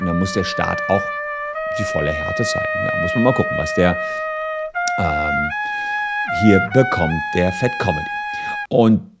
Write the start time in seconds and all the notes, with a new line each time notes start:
0.00 D5
1.54 D#5
4.74 F5
5.49 G#5
6.27 F5
6.70 F#5
7.09 G#5